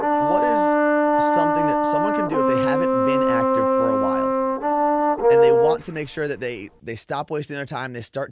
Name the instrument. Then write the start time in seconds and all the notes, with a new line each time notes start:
trombone
0.00 D4
2.32 C4
4.60 D4
5.20 A#3